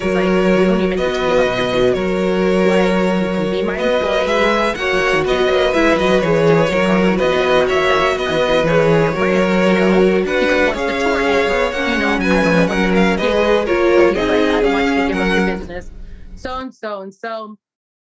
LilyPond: <<
  \new Staff \with { instrumentName = "violin" } { \time 4/4 \tempo 4 = 123 cis''2 dis''2 | cis''2.~ cis''8. dis''16~ | dis''8. e''4 fis''4 dis''4 e''16~ | e''16 dis''8 cis''2 dis''4 e''16~ |
e''8. dis''4 cis''2~ cis''16~ | cis''4 fis''4 f''2 | fis''4 gis''4 fis''8 f''8 dis''4 | cis''4 dis''4 f''4 fis''4 | }
  \new Staff \with { instrumentName = "violin" } { \time 4/4 ais'2 b'2 | ais'2.~ ais'8. b'16~ | b'4.~ b'16 cis''4 b'4~ b'16~ | b'4.~ b'16 ais'4 b'4 cis''16~ |
cis''8. b'2 ais'4~ ais'16~ | ais'4 b'4 cis''2~ | cis''4 b'4 ais'4 b'4 | ais'4 gis'2 ais'4 | }
  \new Staff \with { instrumentName = "viola" } { \time 4/4 fis'1~ | fis'1~ | fis'8. gis'4 fis'2 e'16~ | e'16 fis'8 gis'4 fis'2~ fis'16~ |
fis'4.~ fis'16 gis'4 fis'4~ fis'16~ | fis'2 gis'2 | cis'2. gis'4 | f'4 dis'4 cis'2 | }
  \new Staff \with { instrumentName = "cello" } { \time 4/4 fis2 b4 b,4 | fis2.~ fis8. b16~ | b16 ais8 gis4 ais4 b8 ais8 gis16~ | gis16 fis8 e4 fis4 b4 ais16~ |
ais8. b4 e4 fis4~ fis16~ | fis4 d'4 cis'4. b8 | ais8 gis8 fis8 f8 fis4 gis4 | ais4 c'4 cis'4 fis4 | }
>>